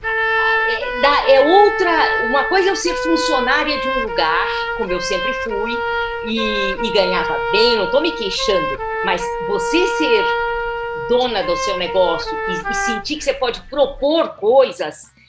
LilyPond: \new Staff \with { instrumentName = "oboe" } { \time 4/4 \tempo 4 = 147 a'2 b'4 a'4~ | a'2. b'4~ | b'4 c''4 ais'2 | c''4. ais'2 c''8~ |
c''8 ais'2.~ ais'8~ | ais'8 c''4 a'4 ais'4.~ | ais'1 | c''4 ais'4 a'4 g'4 | }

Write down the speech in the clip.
É, é outra. Uma coisa é eu ser funcionária de um lugar, como eu sempre fui, e, e ganhava bem, não estou me queixando, mas você ser dona do seu negócio e, e sentir que você pode propor coisas